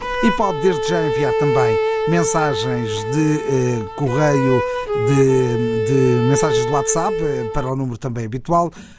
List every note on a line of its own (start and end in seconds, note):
0.01 0.41 B4
0.41 4.05 A4
4.07 4.86 B4
4.86 5.26 G#4
5.27 7.70 A4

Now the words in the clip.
e pode desde já enviar também mensagens de eh, correio, de, de, mensagens do WhatsApp eh, para o número também habitual.